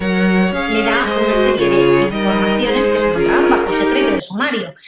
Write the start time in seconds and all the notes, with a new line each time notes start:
0.00 F#3 A#4 C#5 F#5
0.52 C#4 G#4 F5
1.04 G#3 C5 D#5
1.32 F#4
1.57 C#3 F4 G#4 C#5
2.08 G3 D#4 A#4 D#5
2.64 G#3 G#4 C5
3.13 C#4 F4 A#4
3.67 D#4 G4
3.95 C#4